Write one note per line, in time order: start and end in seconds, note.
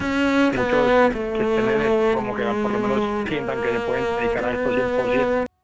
0.00 0.52 C#4
0.56 1.11 B3
1.13 2.17 A3
2.17 3.26 G#3
3.28 4.37 A#3
4.39 5.46 B3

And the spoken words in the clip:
muchos que estén en esto, como que por lo menos sientan que se pueden dedicar a esto 100%.